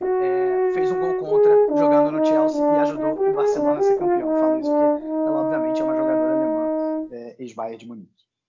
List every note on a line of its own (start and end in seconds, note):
0.01 1.26 F#4
1.27 1.68 G#4
1.68 2.10 D4
2.10 2.52 D#4
2.52 2.94 D4
2.94 3.15 D#4
3.16 3.34 G4
3.34 3.55 G#4
3.56 3.77 D4
3.77 3.98 G4
4.00 4.20 F4
4.20 4.60 D#4
4.60 4.99 D4
4.99 7.09 D#4